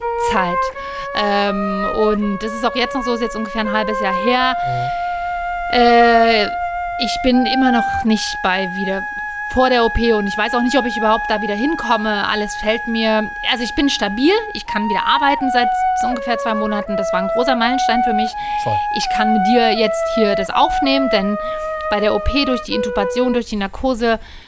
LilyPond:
\new Staff \with { instrumentName = "flute" } { \time 4/4 \tempo 4 = 82 ais'8 c''8 cis''4 dis''4 cis''4~ | cis''4 c''4 f''2~ | f''2 g''4 gis''4~ | gis''1~ |
gis''1 | ais''4 fis''4 cis''4 e''4 | fis''4 gis''4 fis''4 e''4 | fis''8 e''8 dis''2 b'4 | }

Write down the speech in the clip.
Zeit. Ähm, und das ist auch jetzt noch so, ist jetzt ungefähr ein halbes Jahr her. Mhm. Äh, ich bin immer noch nicht bei wieder vor der OP und ich weiß auch nicht, ob ich überhaupt da wieder hinkomme. Alles fällt mir. Also ich bin stabil, ich kann wieder arbeiten seit ungefähr zwei Monaten. Das war ein großer Meilenstein für mich. Voll. Ich kann mit dir jetzt hier das aufnehmen, denn bei der OP durch die Intubation, durch die Narkose